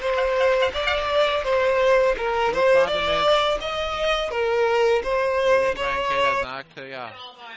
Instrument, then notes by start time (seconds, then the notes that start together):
violin
0.00 C5
0.73 D5
1.44 C5
2.17 A#4
2.53 C5
2.86 D5
3.60 D#5
4.31 A#4
5.03 C5
5.76 C#5